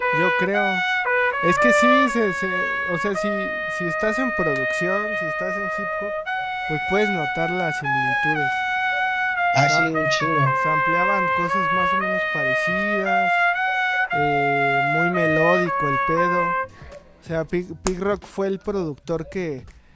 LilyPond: \new Staff \with { instrumentName = "trumpet" } { \time 4/4 \tempo 4 = 115 b'4 fis''4 b'8 cis''8 d''4 | cis''2 dis''2~ | dis''1 | fis''2. gis''4 |
fis''2 f''4 dis''8 cis''8 | c''2 cis''4 dis''4~ | dis''4 f''4 fis''4 f''4~ | f''4 dis''4 cis''4 c''4 | }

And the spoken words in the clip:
Yo creo. Es que sí, se, se- o sea, si, si estás en producción, si estás en hip hop, pues puedes notar las similitudes. Ah, No. sí, un chingo. Se ampliaban cosas más o menos parecidas, eh, muy melódico el pedo. O sea, Pig, Pig Rock fue el productor que,